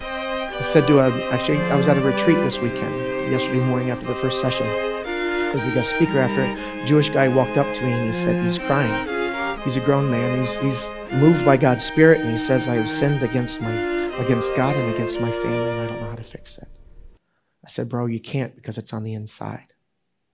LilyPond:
<<
  \new Staff \with { instrumentName = "violin" } { \time 4/4 \tempo 4 = 119 g''2 dis''4 d''4~ | d''4 c''2. | dis''2 f''4 g''4 | ais''4 gis''2.~ |
gis''4 g''4 f''4 dis''4~ | dis''2 f''4 g''4~ | g''2. f''4 | dis''2 d''2 | }
  \new Staff \with { instrumentName = "violin" } { \time 4/4 dis''4 d''4 c''2 | b'4 g'2. | c''2 ais'2~ | ais'4 c''2.~ |
c''4. ais'8 gis'8 ais'8 c''4~ | c''2 ais'2~ | ais'1 | c''2 ais'2 | }
  \new Staff \with { instrumentName = "viola" } { \time 4/4 c''4 g'2 gis'4 | g'8 f'8 dis'2. | g'4 gis'4 f'4 dis'4~ | dis'1 |
f'4 dis'4 f'8 g'8 gis'4~ | gis'2 f'4 dis'4~ | dis'2. f'4 | g'4 f'2. | }
  \new Staff \with { instrumentName = "cello" } { \time 4/4 c'4 b4 c'4 f4 | g4 c2. | c'2 d'4 dis'4 | g4 gis2. |
f4 c'4 cis'4 gis4~ | gis2 d'4 dis'4~ | dis'4 dis4 dis'4 d'4 | c'8 ais8 a4 ais2 | }
>>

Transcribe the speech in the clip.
I said to a, actually, I was at a retreat this weekend, yesterday morning after the first session. I was the guest speaker after it. Jewish guy walked up to me and he said, he's crying. He's a grown man. He's, he's moved by God's Spirit and he says, I have sinned against, my, against God and against my family and I don't know how to fix it. I said, Bro, you can't because it's on the inside.